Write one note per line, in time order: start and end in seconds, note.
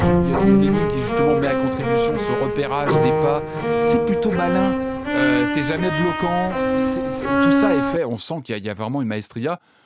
0.00 0.35 F3
0.38 0.71 G3
0.71 1.07 G#3
1.07 1.43 A#3
1.44 1.80 C4
1.82 2.15 A#3
2.15 2.88 G#3
2.91 3.60 D#3
3.60 4.32 A#3
4.35 5.05 C4
5.05 5.77 D4
5.78 6.50 D#4
6.50 7.22 C4
7.24 7.96 C#4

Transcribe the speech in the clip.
il y a une énigme qui justement met à contribution ce repérage des pas. C'est plutôt malin euh, c'est jamais bloquant tout ça est fait on sent qu'il y, a- il y a vraiment une maestria